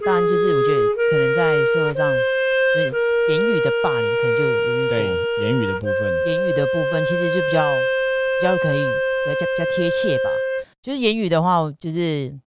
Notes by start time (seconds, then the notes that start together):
0.00 G#4
0.95 A#4
1.94 C5
2.92 A#4
5.82 C5